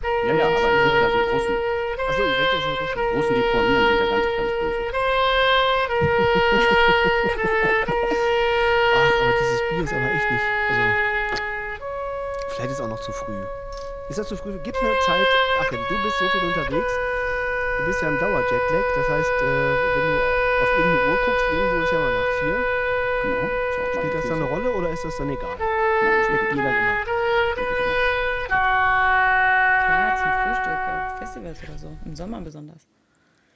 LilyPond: \new Staff \with { instrumentName = "oboe" } { \time 4/4 \tempo 4 = 61 ais'2 c''4 ais'4~ | ais'4 c''4 ais'4. a'8 | ais'2 gis'2 | cis''2. c''4 |
cis''4 b'2.~ | b'1~ | b'2 a'4 gis'8 ais'8 | b'4 fis'2. | }